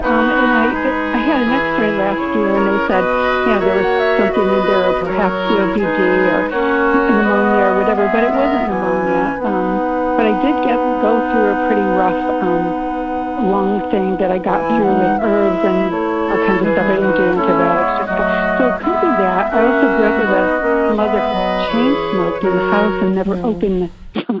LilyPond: <<
  \new Staff \with { instrumentName = "flute" } { \time 4/4 \tempo 4 = 83 b'2. cis''4 | dis''4 e''16 fis''16 e''8 dis''4 cis''4 | b'4 cis''4 dis''4 e''4 | gis''4 fis''2.~ |
fis''1 | gis''8 fis''8 e''4 cis''4 b'4 | cis''4 dis''4 e''2 | dis''4 e''8 dis''8 cis''2 | }
  \new Staff \with { instrumentName = "oboe" } { \time 4/4 fis'4 gis'2~ gis'8 ais'8 | b'4 cis''4 b'4 ais'4 | gis'4 fis'2 gis'8 ais'8 | b'1~ |
b'1~ | b'2~ b'8 a'8 gis'8 fis'8 | e'4 fis'4 e'4 fis'4~ | fis'4 b'2 ais'4 | }
  \new Staff \with { instrumentName = "clarinet" } { \time 4/4 dis'2 e'2 | fis'2.~ fis'8 e'8 | dis'4 cis'4 b2~ | b8 cis'8 dis'2.~ |
dis'1 | e'8 dis'8 e'2~ e'8 dis'8 | cis'8 b8 a4 b4 cis'4 | dis'8 cis'8 b4 gis'4 fis'4 | }
  \new Staff \with { instrumentName = "bassoon" } { \time 4/4 b4 gis4 e4 cis4 | b,4 ais4 b4 fis4 | gis4 ais4 b4 gis4 | e4 b2.~ |
b1 | e4 gis4 a4 e4 | a8 gis8 fis4 gis4 ais4 | b8 ais8 gis8 fis8 e4 fis4 | }
>>